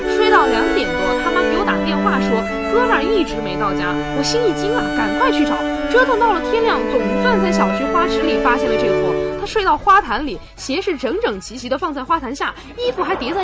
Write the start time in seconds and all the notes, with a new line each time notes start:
0.00 D4 F#4 A4 F#5
0.42 C#4 E4
0.80 B3 D4 B4
1.23 A3
1.64 G3 E5
2.47 A3 C#4 A4
3.28 D3 D4 F#5
4.93 D4
5.74 C#4
6.16 B3 B4
6.58 A3
6.98 G3 E5
7.79 A3 C#4 A4
8.21 D5
8.61 D3 F#4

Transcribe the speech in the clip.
睡到两点多，他妈给我打电话说哥们儿一直没到家，我心一惊啊，赶快去找，折腾到了天亮，总算在小区花池里发现了这货。他睡到花坛里，鞋是整整齐齐的放在花坛下，衣服还叠在。